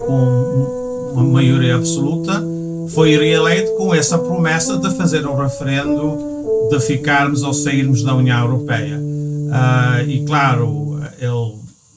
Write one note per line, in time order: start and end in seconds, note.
0.00 1.16 B3
1.16 2.90 E3
2.93 4.08 A3
4.08 4.64 B3
4.64 5.22 C4
5.24 5.82 C#4
5.85 6.43 D4
6.43 6.98 A3
6.98 11.06 D3